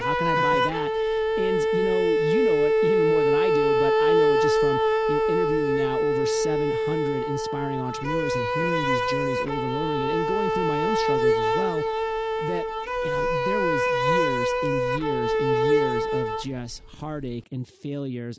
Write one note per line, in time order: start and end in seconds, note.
0.00 0.71 B4
0.72 8.04 A4
8.04 9.46 B4
9.47 12.86 A4
12.86 15.00 B4
15.01 16.44 A4